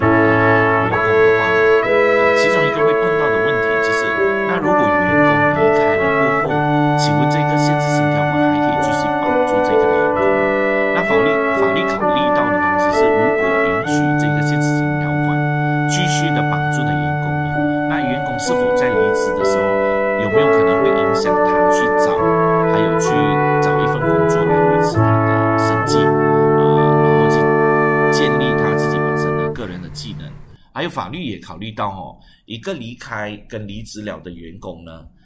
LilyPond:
<<
  \new Staff \with { instrumentName = "trumpet" } { \time 4/4 \tempo 4 = 65 a'4 cis''4 e''4 cis''4~ | cis''4 d''4 e''4 fis''4~ | fis''2. e''4~ | e''4 d''4 e''4 fis''4~ |
fis''1~ | fis''4 e''2 d''4 | cis''8 b'2~ b'8 a'4~ | a'4 d''2. | }
  \new Staff \with { instrumentName = "horn" } { \time 4/4 e'4 a'4 b'4 a'4~ | a'1~ | a'2 b'2 | a'1~ |
a'1 | b'2 a'2~ | a'2 gis'4 e'4 | fis'1 | }
  \new Staff \with { instrumentName = "trombone" } { \time 4/4 cis'4 e'2.~ | e'4 d'4. cis'8 d'4~ | d'1 | cis'4 d'4. cis'8 d'4~ |
d'1~ | d'2 cis'4 d'4 | e'4 fis'4 e'8 d'8 cis'4 | a1 | }
  \new Staff \with { instrumentName = "tuba" } { \time 4/4 a,4 a4 gis4 a4~ | a8 g8 fis8 d8 a4 d4~ | d4 d'8 cis'8 b8 a8 g4 | a8 g8 fis4 a4 d4~ |
d2. d'8 cis'8 | b8 a8 g4 a8 g8 fis4 | e4 d4 e4 a,4 | d1 | }
>>